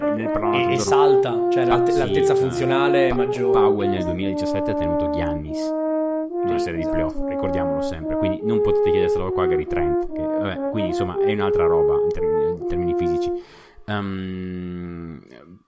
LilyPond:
\new Staff \with { instrumentName = "horn" } { \time 4/4 \tempo 4 = 143 d'8 dis'8 f'4 g'4 f'4~ | f'4 g'4 f'4. g'16 gis'16 | g'4 f'8 dis'8 d'2~ | d'4 dis'2 f'4 |
dis'4 cis'2 dis'4 | gis'2 fis'4 f'4 | dis'4 cis'8 dis'8 f'8 g'8 gis'4~ | gis'4 a'4 f'2 | }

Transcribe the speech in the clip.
Ne e, e salta, cioè l'alte, sì, l'altezza cioè, funzionale è pa- maggiore. Powell nel 2017 ha tenuto Giannis in una serie esatto. di playoff, ricordiamolo sempre. Quindi non potete chiedere questa roba qua a Gary Trent, che, vabbè, quindi insomma è un'altra roba in termini, in termini fisici. Um,